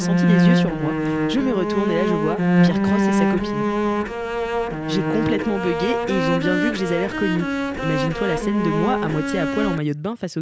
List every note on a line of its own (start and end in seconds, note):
0.00 0.67 F3
0.69 1.36 D#3
1.38 2.37 G#3
2.37 2.70 F3
2.70 3.38 G3
3.38 4.06 G#3
4.06 4.71 A#3
4.71 5.38 D#3
5.41 6.08 A#3
6.08 6.41 C4
6.41 6.75 D4
6.75 7.09 A#3
7.10 7.39 D#4
7.39 7.73 C#4
7.78 8.11 C4
8.11 8.40 A#3
8.40 9.08 G#3
9.12 9.78 C#4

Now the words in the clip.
senti des yeux sur moi. Je me retourne et là je vois Pierre Cross et sa copine. J'ai complètement bugué et ils ont bien vu que je les avais reconnus. Imagine-toi la scène de moi à moitié à poil en maillot de bain face au